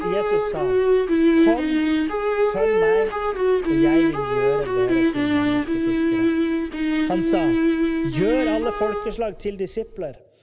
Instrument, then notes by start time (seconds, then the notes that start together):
viola
0.00 G#4
0.56 F#4
1.08 E4
1.56 D#4
2.09 G#4
2.56 A4
3.11 G#4
3.35 F#4
3.65 E4
4.13 G#4
4.66 F#4
4.88 E4
5.13 D4
5.67 E4
6.72 D#4
7.10 E4
8.12 D#4
8.62 G#4